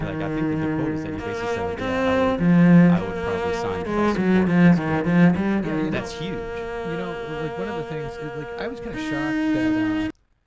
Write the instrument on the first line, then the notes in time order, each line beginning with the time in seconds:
cello
0.00 D#3
1.18 A#3
1.79 C4
2.39 F3
2.97 A#3
3.85 G#3
4.17 F#3
4.47 F3
4.76 D#3
5.04 F3
5.35 G3
5.63 D#3
5.97 A#3
8.93 D#4